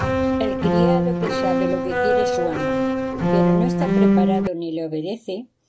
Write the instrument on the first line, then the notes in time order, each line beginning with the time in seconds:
double bass
0.00 C4
0.62 F3
1.28 C4
1.90 B3
2.56 C4
3.20 F3
3.84 G3